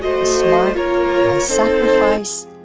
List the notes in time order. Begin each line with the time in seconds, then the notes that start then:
0.00 A3 F#4 C5 D#5
0.73 A#3 F4 A#4 C#5
1.48 C4 D#4 A4 C5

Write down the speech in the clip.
is marked by sacrifice